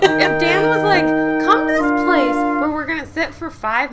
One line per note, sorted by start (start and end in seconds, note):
0.00 0.91 D#3
0.00 1.78 D#4
0.00 2.72 A#4
0.00 1.81 G5
0.92 1.76 D#4
1.76 2.66 D4
1.76 2.67 F4
1.76 2.71 F5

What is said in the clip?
if Dan was like, come to this place where we're going to sit for five